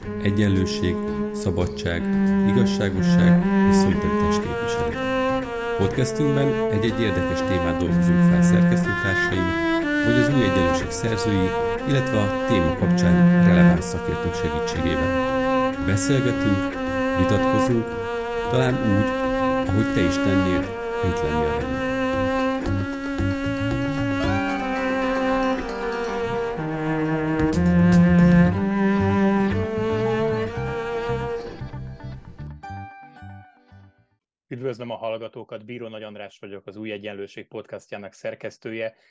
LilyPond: \new Staff \with { instrumentName = "cello" } { \time 4/4 \tempo 4 = 61 gis2 g4 f8 g8 | gis8 ais8 c'8 ais8 a4 c'4 | f4 f'8 e'8 d'8 c'8 ais4 | c'4 f4 ais4 c'4 |
cis'4 c'4 ais4 c'4 | cis'4 ais4 c'4 cis'4~ | cis'4 c'4 ais4 dis4 | f4 g4 a4 ais4 | }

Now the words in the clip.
egyenlőség, szabadság, igazságosság és szolidaritást képviseli. Podcastünkben egy-egy érdekes témát dolgozunk fel szerkesztőtársaim, vagy az új egyenlőség szerzői, illetve a téma kapcsán releváns szakértők segítségével. Beszélgetünk, vitatkozunk, talán úgy, ahogy te is tennéd, ha itt lennél velünk. Üdvözlöm a hallgatókat, Bíró Nagy András vagyok, az Új Egyenlőség podcastjának szerkesztője,